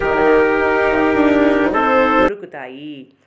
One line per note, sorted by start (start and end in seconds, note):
0.00 0.59 D#3
0.00 2.28 D#4
0.00 1.72 G4
0.00 1.72 A#4
0.59 1.14 D#4
1.14 1.72 D4
1.72 2.28 C4
1.72 2.28 A4
1.72 2.28 C5